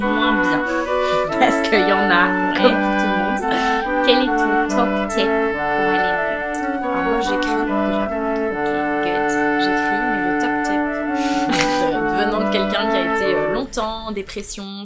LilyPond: <<
  \new Staff \with { instrumentName = "flute" } { \time 4/4 \tempo 4 = 141 b'4. cis''8 d''4 e''4 | fis''4 a''4 g''2 | fis''4 g''4 fis''4 e''4~ | e''4 fis''4. e''8 fis''4~ |
fis''2 e''2 | fis''1~ | fis''4. e''8 fis''4 g''4 | fis''4 e''2 d''4 | }
  \new Staff \with { instrumentName = "oboe" } { \time 4/4 fis'2 b'4 a'4~ | a'2 b'2 | a'4 g'4 fis'4 b'4 | a'1 |
cis''4 fis'4 b'4 a'4~ | a'1~ | a'2. b'4 | fis'4 b'4 a'2 | }
  \new Staff \with { instrumentName = "clarinet" } { \time 4/4 d'4. e'8 fis'4 e'4 | d'1 | c'4 d'2. | cis'4 d'2. |
cis'4 d'2 cis'4 | d'1~ | d'1~ | d'2 cis'4 fis'4 | }
  \new Staff \with { instrumentName = "bassoon" } { \time 4/4 b2. cis'4 | d'4 fis4 g2 | a4 b4 a4 g4 | a4 d4 d'4. cis'8 |
b8 ais8 b8 a8 g4 a4 | d1~ | d4 d'4 cis'4 b4 | a4 g4 a4 d4 | }
>>